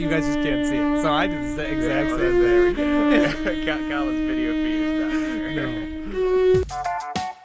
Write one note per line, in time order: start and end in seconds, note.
0.00 1.62 D4
1.62 2.18 D#4
2.19 2.74 F4
2.76 3.31 D4
3.32 6.10 D#4
6.12 6.63 F#4